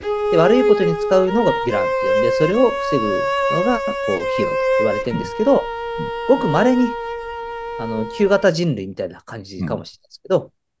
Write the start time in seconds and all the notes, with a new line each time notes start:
0.02 G#4
1.27 A#4
1.69 C5
2.53 C#5
4.20 C5
5.09 A#4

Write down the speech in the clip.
で、悪いことに使うのがヴィランって呼んで、それを防ぐのが、こう、ヒーローと言われてるんですけどうんうん、ごく稀に、あの、旧型人類みたいな感じかもしれないですけど、